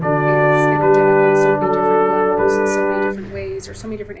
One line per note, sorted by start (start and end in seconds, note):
0.00 0.80 D3
0.00 3.16 D4
0.00 0.79 F#4
0.00 0.80 D5
0.79 1.58 G3
0.79 1.58 G4
0.79 1.60 B4
1.58 2.37 F#3
1.58 2.37 A4
1.58 2.74 A4
2.37 3.17 G3
2.37 3.16 B4
2.74 3.14 G4